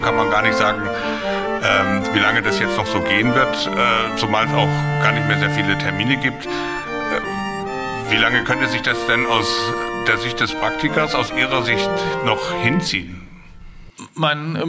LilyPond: <<
  \new Staff \with { instrumentName = "violin" } { \time 4/4 \tempo 4 = 149 ais'4 c''4 d''2 | e''4 f''4 e''8 d''8 c''4 | d''4 e''4. f''4.~ | f''1 |
a''4 g''4 ais''4 a''4 | f''8 g''8 a''4 ais''2~ | ais''2 g''4 f''4 | dis''4 d''4 c''2 | }
  \new Staff \with { instrumentName = "oboe" } { \time 4/4 f'2. ais'8 a'8 | g'4 a'4 ais'4 a'8 g'8 | f'4 ais'4 a'2~ | a'1 |
d''2. dis''4 | ais'4 c''4 d''2~ | d''2 ais'4 c''8 d''8 | g'8 a'8 ais'2 a'4 | }
  \new Staff \with { instrumentName = "saxophone" } { \time 4/4 d'4 c'4 ais8 d'8 g'4 | c'2 g'8 f'8 e'4 | d'2 cis'4 d'4~ | d'1 |
f'4 d'4 g'2~ | g'8 f'8 dis'4 f'2~ | f'2 dis'4. d'8 | dis'8 f'8 g'2 f'4 | }
  \new Staff \with { instrumentName = "double bass" } { \time 4/4 ais4 a4 ais8 a8 g8 a8 | ais8 c'8 a8 d'8 g4 a4 | ais8 a8 g4 a4 d4~ | d1 |
d'4 ais8 a8 g4 c'4 | d'4 c'4 ais2~ | ais2 dis'4 a8 b8 | c'4 g8 f8 dis4 f4 | }
>>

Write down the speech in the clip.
kann man gar nicht sagen, ähm, wie lange das jetzt noch so gehen wird, äh, zumal es auch gar nicht mehr sehr viele Termine gibt. Äh, wie lange könnte sich das denn aus der Sicht des Praktikers, aus Ihrer Sicht noch hinziehen? Man